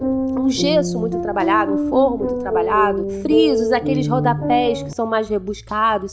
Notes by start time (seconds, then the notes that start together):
0.00 C4
0.58 F3
1.11 F4
1.38 E4
1.65 D4
1.91 C4
2.21 B3
2.48 A3
2.73 G3
3.29 A3
3.81 D3
4.41 D4
4.63 C#4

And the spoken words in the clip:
um gesso muito trabalhado, um forro muito trabalhado, frisos, aqueles rodapés que são mais rebuscados,